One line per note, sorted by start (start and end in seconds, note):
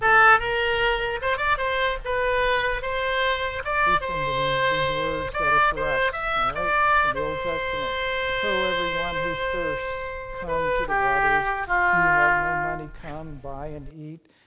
0.01 0.39 A4
0.39 1.20 A#4
1.21 1.37 C5
1.37 1.57 D5
1.57 1.97 C5
2.04 2.82 B4
2.82 3.62 C5
3.64 4.00 D5
4.00 5.31 C5
5.33 5.73 D5
5.75 6.12 C5
6.12 6.52 E5
6.54 7.14 D5
7.14 10.47 C5
10.47 10.87 B4
10.87 11.67 G4
11.67 12.87 F4